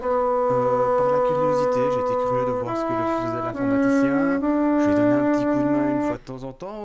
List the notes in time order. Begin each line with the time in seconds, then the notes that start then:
0.00 B3
2.66 E4
3.53 C#4
4.40 D4